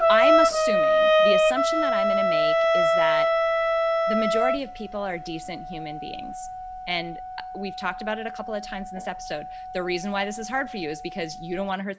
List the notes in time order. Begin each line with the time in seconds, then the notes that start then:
0.00 E5
0.51 D#5
1.54 E5
4.57 F#5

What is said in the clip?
I'm assuming the assumption that I'm going to make is that the majority of people are decent human beings and uh, we've talked about it a couple of times in this episode. The reason why this is hard for you is because you don't want to hurt